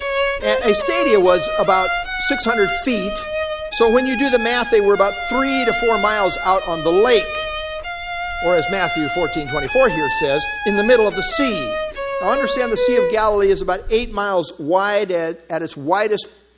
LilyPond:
\new Staff \with { instrumentName = "violin" } { \time 4/4 \tempo 4 = 146 cis''4 c''8 dis''8 cis''4 dis''4 | f''4 fis''4 f''4 dis''4~ | dis''4 gis''2. | f''1 |
dis''2. f''4~ | f''2. fis''8 gis''8 | a''4 gis''2 fis''8 e''8 | dis''4 cis''2 b'4 | }